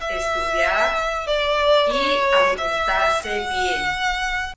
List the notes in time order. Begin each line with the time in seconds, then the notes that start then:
0.00 E5
1.26 D5
1.91 C#5
2.57 E5
3.23 F#5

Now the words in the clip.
estudiar y alimentarse bien.